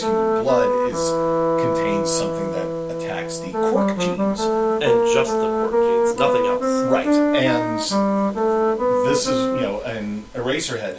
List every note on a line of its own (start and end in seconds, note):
0.00 0.44 A3
0.46 0.90 B3
0.90 3.52 E3
3.52 3.73 A3
3.73 3.95 G3
3.96 4.16 F3
4.16 4.36 G3
4.36 4.80 A3
4.84 5.25 A#3
5.25 5.69 A3
5.71 6.14 A#3
6.16 6.59 B3
6.59 7.03 C4
7.03 7.43 D4
7.43 7.87 D#4
7.90 8.34 G3
8.34 8.77 A3
8.77 9.21 B3
9.24 9.68 C4